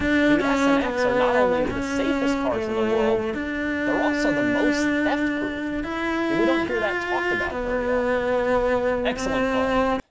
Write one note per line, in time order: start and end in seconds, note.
0.00 0.40 D4
0.40 0.81 C#4
0.81 1.64 B3
1.70 2.51 C#4
2.51 3.33 A3
3.33 5.83 D4
5.83 6.67 E4
6.68 7.50 F4
7.50 9.16 B3
9.16 10.00 C4